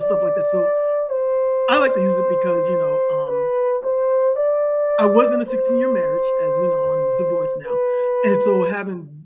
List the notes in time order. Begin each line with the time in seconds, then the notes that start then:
0.00 D5
1.09 C5
3.27 B4
3.83 C5
4.35 D5
5.46 C5
7.64 B4